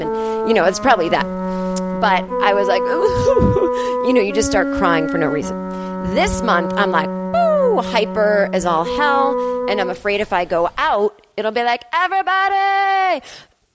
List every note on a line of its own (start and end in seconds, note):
0.00 0.57 A3
0.59 1.16 G#3
1.17 2.27 F#3
2.27 4.26 B3
4.27 5.40 C#4
5.40 8.80 F#3
8.81 9.94 B3